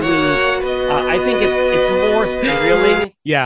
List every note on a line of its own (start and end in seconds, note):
0.00 0.62 A#3
0.00 2.44 F#4
0.00 0.59 C#5
0.00 0.62 F#5
0.59 2.42 B3
0.59 3.02 B4
0.65 2.45 D#5
2.42 2.71 A#3
2.42 3.04 G#4
2.42 3.04 F5
2.71 3.01 G#3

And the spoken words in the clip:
lose, uh, I think it's it's more thrilling yeah.